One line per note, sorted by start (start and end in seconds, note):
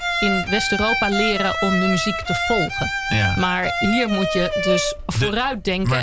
0.00 0.45 F5
0.46 1.11 G5
1.11 1.34 F5
1.34 2.24 E5
2.25 2.69 F5
2.69 3.59 G5
3.62 4.07 F5
4.07 4.51 D#5
4.51 4.96 D5